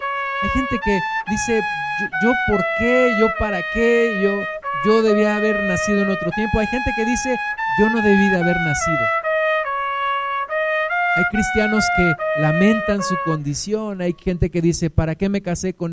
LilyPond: \new Staff \with { instrumentName = "trumpet" } { \time 4/4 \tempo 4 = 143 cis''2 a''4 gis''4~ | gis''4 fis''4 e''2 | dis''2. cis''4 | dis''2. gis''4~ |
gis''2 a''4 gis''4 | fis''4 e''4 dis''4 cis''4~ | cis''4 dis''4 f''4 fis''4 | f''4 dis''2 cis''4 | }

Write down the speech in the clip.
Hay gente que dice, yo, por qué, yo para qué, yo, yo debía haber nacido en otro tiempo. Hay gente que dice, yo no debí de haber nacido. Hay cristianos que lamentan su condición, hay gente que dice, ¿para qué me casé con